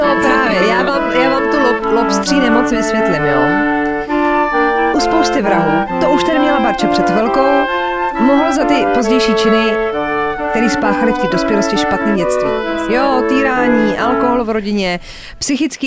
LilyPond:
<<
  \new Staff \with { instrumentName = "flute" } { \time 4/4 \tempo 4 = 133 cis''4 d''4 e''4 cis''4 | a'4 d''4 e''4 fis''4~ | fis''4 a''4 g''4 f''4 | g''4 a''4 g''4 f''4 |
g''4 a''4. g''8 f''4 | e''2 fis''2 | g''8 fis''8 e''4 fis''8 e''8 d''4 | e''8 d''8 cis''4 b'4 a'4 | }
  \new Staff \with { instrumentName = "oboe" } { \time 4/4 a'2 b'4 a'4 | e'4 fis'4 a'2~ | a'4 d''2 c''4 | ais'4 c''2~ c''8 b'8 |
c''2 e''4 a'8 b'8 | cis''2 d''4 a'4 | b'4. a'4. b'4~ | b'4 a'4 gis'4 e'4 | }
  \new Staff \with { instrumentName = "clarinet" } { \time 4/4 e'4 fis'4 e'2 | cis'4 d'4. cis'8 d'4~ | d'4 f'4 d'8 e'8 f'4 | e'4 c'8 f'8 e'4 f'4 |
g'4 f'4 e'4 f'8 g'8 | a'2. d'4~ | d'4 e'4 d'8 e'8 fis'4 | e'2 d'4 cis'4 | }
  \new Staff \with { instrumentName = "bassoon" } { \time 4/4 a4 fis4 gis8 e8 a4~ | a8 g8 fis8 d8 a4 d4~ | d4 d'4 ais4 a4 | g4 f4 c'4 d'4 |
e'4 f'4 cis'4 d'4 | a2 d4 d'8 cis'8 | b4 cis'4 d'8 cis'8 b8 a8 | gis4 a4 e4 a,4 | }
>>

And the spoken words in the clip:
No právě, já vám, já vám tu lob, lobstří nemoc vysvětlím, jo. U spousty vrahů, to už tady měla Barča před chvilkou, mohl za ty pozdější činy, který spáchali v té dospělosti špatný dětství. Jasně. Jo, týrání, alkohol v rodině, psychické